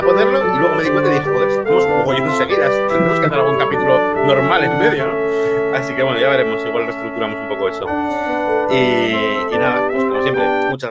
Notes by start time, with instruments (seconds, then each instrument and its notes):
0.00 tuba G3, trombone G4, horn B4, trumpet D5
0.40 tuba F#3, trombone A4, horn A4
0.62 horn B4
0.83 tuba D3, trombone G4, horn C5
1.03 trombone F#4
1.24 tuba G3, trombone G4, horn B4
1.64 tuba A3, trombone C4, horn A4, trumpet F5
1.87 tuba B3, trombone D4
2.07 tuba C4, trombone E4, horn G4, trumpet E5
2.27 trombone F4, horn A4
2.48 tuba G3, trombone G4, horn B4, trumpet D5
2.89 tuba E3, trumpet E5
3.29 tuba A3, trombone E4, horn A4, trumpet C#5
3.53 tuba G3
3.70 tuba F#3, trombone D4, trumpet D5
4.14 tuba G3, trumpet E5
4.34 tuba F#3, trombone C#4
4.54 tuba E3, trombone D4, trumpet F#5
4.75 tuba D3
4.95 tuba A3, trombone C#4, trumpet E5
7.85 trombone D4, tuba D4, trumpet F#5
8.08 tuba C#4
8.26 tuba B3, horn B4
8.46 tuba A3
8.69 tuba G3, trumpet E5
9.09 tuba A3, trombone C4, horn A4
9.50 tuba B3, trombone D4, trumpet D5
9.71 horn G4
9.89 tuba C4, trombone C4, trumpet E5
10.13 trumpet D5
10.33 tuba B3, trombone D4, trumpet G5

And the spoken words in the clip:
a ponerlo y luego me di cuenta y dije, joder, si tenemos mogollón seguidas, tendremos que hacer algún capítulo normal en medio, ¿no? Así que bueno, ya veremos, igual reestructuramos un poco eso. Y, y nada, pues como siempre, muchas